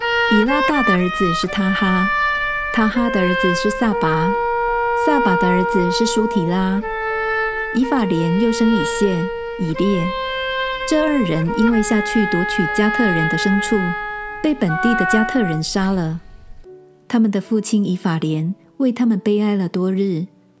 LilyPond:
\new Staff \with { instrumentName = "oboe" } { \time 4/4 \tempo 4 = 123 ais'4 c''8 d''8 dis''4 d''4~ | d''2 c''2 | ais'1~ | ais'2 a'2 |
ais'1 | c''2.~ c''8 ais'8 | gis'1~ | gis'2 fis'2 | }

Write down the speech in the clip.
以拉大的儿子是他哈，他哈的儿子是撒拔，撒拔的儿子是书提拉。以法莲又生以谢、以列，这二人因为下去夺取加特人的牲畜，被本地的加特人杀了。他们的父亲以法莲为他们悲哀了多日，